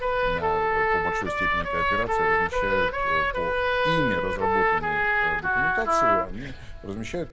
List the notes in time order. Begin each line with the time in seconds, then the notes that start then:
0.00 B4
0.41 A4
1.25 D5
1.64 C#5
2.07 A4
2.52 B4
2.92 C#5
3.34 B4
4.40 A4
4.81 G#4
5.42 F#4
5.85 E4